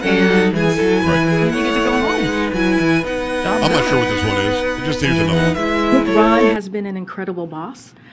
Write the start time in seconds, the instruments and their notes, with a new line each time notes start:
0.00 cello F#3, viola C#4, violin A4 F#5
0.29 viola D#4
0.52 cello E3, viola E4, violin G#4 G#5
0.75 cello F#3, violin A4
1.01 cello E3, violin B4
1.29 violin G#4
1.49 cello A3, violin C#5 F#5
2.03 viola D#4, violin B4
2.26 cello G#3
2.53 cello F#3, viola E4, violin G#5
2.79 cello E3
3.03 cello B3, viola D#4, violin F#5
5.02 cello E3, viola E4, violin G#5
5.32 viola D#4, violin F#5
5.54 cello G#3, viola E4, violin E5
6.05 cello A3, violin A4 C#5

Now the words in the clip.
And Right. then you get to go home. Job I'm done. not sure what this one is. Just here's another one. Look, Ron has been an incredible boss.